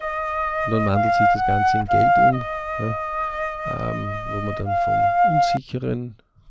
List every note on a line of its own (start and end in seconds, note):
0.00 0.91 D#5
0.93 1.35 F5
1.35 1.82 F#5
1.88 2.31 F5
2.31 4.64 D#5
4.64 5.57 F5